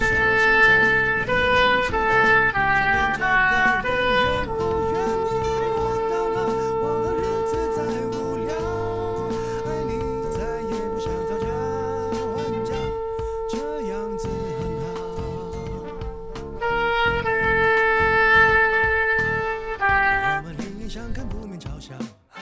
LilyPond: \new Staff \with { instrumentName = "oboe" } { \time 4/4 \tempo 4 = 94 a'2 b'4 a'4 | g'4 fis'4 b'4 a'4~ | a'1~ | a'1~ |
a'1~ | a'1~ | a'2 ais'4 a'4~ | a'2. g'4 | }